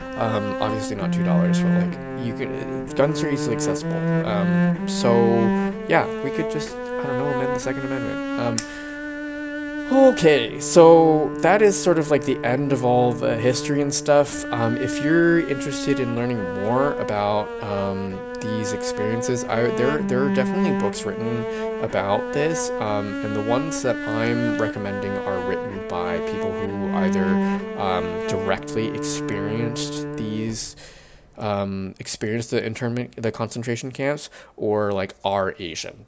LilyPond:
\new Staff \with { instrumentName = "cello" } { \time 4/4 \tempo 4 = 63 c'4 f4 c4 d4 | e8 f8 g4 a4 b4 | cis'4 d'2 d4~ | d2. d'4 |
cis'4 b4 ais4 b4~ | b8 a8 g4 a4 b4 | cis'4 d'4 b4 a4 | g4 a4 d2 | }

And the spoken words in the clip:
Um, obviously not two dollars, but like you can, guns are easily accessible. Um, so yeah, we could just I don't know amend the Second Amendment. Um, Okay, so that is sort of like the end of all the history and stuff. Um, if you're interested in learning more about um, these experiences, I there there are definitely books written about this, um, and the ones that I'm recommending are written by people who either um, directly experienced these um, the internment, the concentration camps, or like are Asian.